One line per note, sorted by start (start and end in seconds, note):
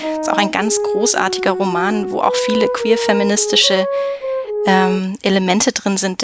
0.00 0.56 D#4
0.57 1.12 G#4
1.12 2.21 F#4
2.21 2.77 B4
2.77 3.32 A#4
3.34 3.61 G#4
3.61 4.16 C#5
4.20 4.44 C5
4.44 4.99 G#4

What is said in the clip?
Das ist auch ein ganz großartiger Roman, wo auch viele queer-feministische ähm, Elemente drin sind.